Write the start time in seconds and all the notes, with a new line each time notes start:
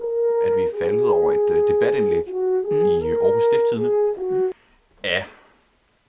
0.00 A#4
0.72 G#4
2.26 F#4
2.63 G#4
3.01 A#4
3.76 G#4
4.17 F#4